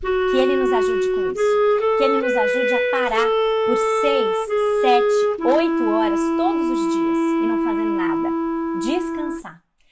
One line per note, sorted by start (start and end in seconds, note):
0.02 1.35 F#4
1.35 1.80 G#4
1.80 2.21 A4
2.21 3.11 B4
3.13 4.47 A4
4.47 5.36 G#4
5.37 9.40 E4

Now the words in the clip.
Que Ele nos ajude com isso. Que Ele nos ajude a parar por seis, sete, oito horas todos os dias e não fazer nada. Descansar.